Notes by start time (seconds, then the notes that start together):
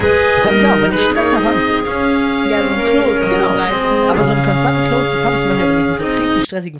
0.00 G#3 G#4 B4 D#5
0.46 G3 D#4 A#4
0.91 G#3 G#4 B4
1.15 A#3 C#5
1.37 C4 D#5
1.84 C#4 F5
2.55 C4
2.76 A#3 A#4
2.99 G#3
3.20 F#3 D#5
3.66 G#3 C4 G#4
4.15 C#3 C#4 F5
5.56 C#4
5.98 C4 D#4 D#5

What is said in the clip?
Das habe ich auch. Wenn ich Stress habe, habe ich das. Ja, so ein Kloß. So Genau. einen leichten. Ja. Aber so einen konstanten Close, das habe ich manchmal, wenn ich in so richtig stressigen